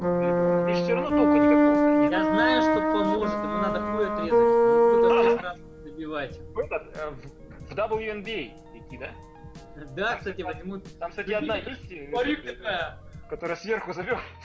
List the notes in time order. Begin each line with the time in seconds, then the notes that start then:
0.00 F3
1.07 D4
2.11 D#4
3.21 G#3
4.29 A#3
5.35 D#3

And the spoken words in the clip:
в Леброн. Видишь, все равно толку никакого-то нет. Я знаю, что поможет, ему надо хуй отрезать. Он будет вообще сразу добивать. В, этот, э, в, в WNBA идти, да? Да, кстати, возьмут. Там, кстати, одна есть, которая сверху забьет.